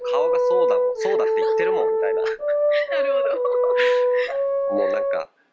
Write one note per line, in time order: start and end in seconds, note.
0.00 0.95 B4
0.95 2.38 A4
2.39 2.86 D5
2.86 3.33 C#5
3.33 4.27 B4
4.27 5.22 C#5